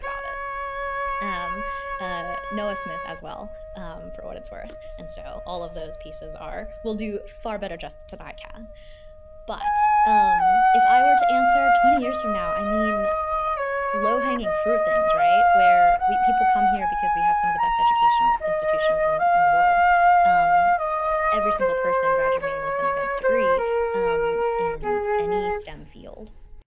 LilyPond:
\new Staff \with { instrumentName = "flute" } { \time 4/4 \tempo 4 = 75 cis''1 | dis''1~ | dis''1 | gis''4 fis''4 f''4 dis''4~ |
dis''4 cis''4 dis''4 f''4 | fis''4 gis''4 ais''4 dis''4 | f''2 dis''4 c''4 | cis''4 c''8 ais'4. gis'4 | }